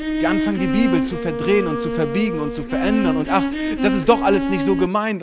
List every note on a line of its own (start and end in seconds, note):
0.00 0.54 D#4
0.56 1.10 C4
1.11 2.69 A#3
2.69 3.23 C4
3.26 3.53 C#4
3.53 3.77 D#4
3.77 4.04 C4
4.08 4.87 C#4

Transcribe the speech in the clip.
die anfangen, die Bibel zu verdrehen und zu verbiegen und zu verändern. Und ach, das ist doch alles nicht so gemeint.